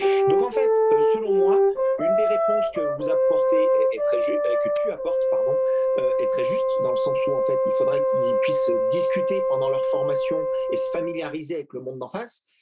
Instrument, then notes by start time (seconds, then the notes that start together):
horn
0.00 G4
0.52 A4
1.24 G4
1.75 C5
1.98 E5
2.74 D5
2.99 C5
3.97 D5
4.97 C5